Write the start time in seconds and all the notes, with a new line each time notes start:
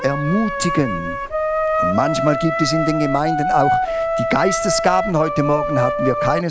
0.00 C#5
1.29 D#5
1.92 E5
3.22 F#5
3.85 E5
5.13 D5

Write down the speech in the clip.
ermutigen. Und manchmal gibt es in den Gemeinden auch die Geistesgaben. Heute Morgen hatten wir keine